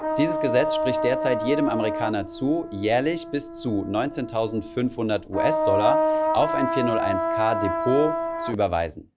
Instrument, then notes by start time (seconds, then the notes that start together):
trombone
0.00 D#4
2.13 E4
5.32 D#4
6.39 E4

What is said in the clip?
Dieses Gesetz spricht derzeit jedem Amerikaner zu, jährlich bis zu 19.500 US-Dollar auf ein 401k Depot zu überweisen.